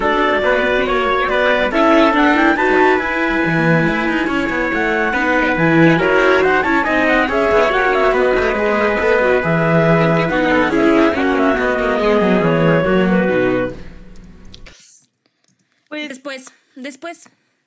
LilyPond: <<
  \new Staff \with { instrumentName = "clarinet" } { \time 4/4 \tempo 4 = 140 d''2 cis''4 d''4 | e''4 fis''8 g''8 a''4 gis''4~ | gis''2. fis''4~ | fis''4 gis''4 cis''4 fis''8 a''8 |
gis''8 fis''8 e''4 fis''8 e''8 dis''4~ | dis''2 e''2 | fis''4 e''4 fis''8 e''8 dis''4~ | dis''4 cis''4. b'4. | }
  \new Staff \with { instrumentName = "trumpet" } { \time 4/4 a'4 b'4 cis''4 b'4 | a'2 b'2~ | b'2 cis''2 | b'2 ais'4 c''8 cis''8 |
dis''4 cis''2 b'4~ | b'1~ | b'8 a'8 gis'4 fis'2 | gis'2 fis'2 | }
  \new Staff \with { instrumentName = "viola" } { \time 4/4 fis'1 | e'4 d'8 e'8 fis'4 e'4~ | e'1 | dis'4 e'4 fis'4. e'8 |
dis'4 gis'4 fis'2 | gis'4 a'8 fis'8 gis'2 | dis'4 e'4 cis'4 b4~ | b2 ais4 dis'4 | }
  \new Staff \with { instrumentName = "cello" } { \time 4/4 d'4 b4 ais4 b4 | cis'4 d'4 dis'4 e'4 | e4 e'8 dis'8 cis'8 b8 a4 | b4 e4 e'4 dis'8 cis'8 |
c'4 cis'8 b8 ais4 b8 a8 | gis4 b4 e2 | b4 cis'4 ais4 b8 ais8 | gis8 fis8 e4 fis4 b,4 | }
>>